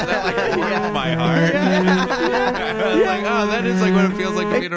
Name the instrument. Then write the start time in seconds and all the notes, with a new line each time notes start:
cello
0.00 B3
0.23 A#3
0.50 G#3
1.03 E3
1.54 F#3
2.03 B3
2.57 A3
3.09 G#3
3.59 F#3
4.11 G#3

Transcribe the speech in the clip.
So that like warmed my heart. yeah. I was like, oh, that is like what it feels like to be in a